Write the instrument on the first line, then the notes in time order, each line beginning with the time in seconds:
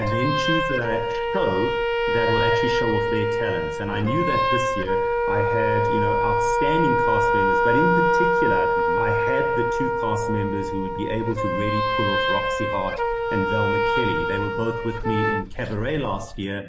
oboe
0.00 C5
0.83 A#4
4.05 C5
4.86 A#4
11.36 C5
12.97 A#4
15.03 A4